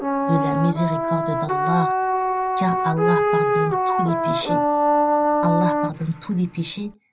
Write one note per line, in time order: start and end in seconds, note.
0.00 0.74 C#4
0.74 1.48 E4
1.48 2.96 F#4
2.97 3.71 G#4
3.71 4.06 F#4
4.06 4.43 E4
4.45 5.93 D4